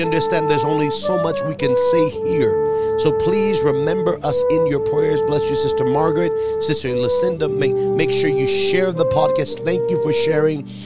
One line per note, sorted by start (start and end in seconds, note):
0.01 1.02 A4
1.02 1.28 D5
1.29 1.55 C#5
1.58 2.11 B4
2.11 4.22 A4
4.23 4.73 B4
4.73 6.83 A4
6.84 7.37 B4
7.38 8.93 G4
8.93 9.46 C5
9.48 10.53 A#4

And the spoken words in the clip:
understand there's only so much we can say here. So please remember us in your prayers. Bless you, Sister Margaret, Sister Lucinda. Make, make sure you share the podcast. Thank you for sharing.